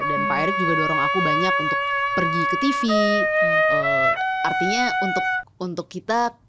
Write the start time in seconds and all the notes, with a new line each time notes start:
0.00 C#5
2.88 D#5
3.82 E5
4.15 F#5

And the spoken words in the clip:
Dan Hmm. Pak Erik juga dorong aku banyak untuk pergi ke TV. Ya. Eh, artinya untuk untuk kita